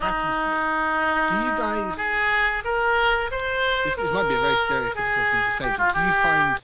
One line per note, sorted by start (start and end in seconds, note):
0.00 1.97 D#4
1.97 2.63 G#4
2.64 3.30 A#4
3.31 3.97 C5
3.97 4.95 A#4
4.95 5.61 G#4
5.62 5.78 G4
5.78 5.93 F4
5.93 6.59 G4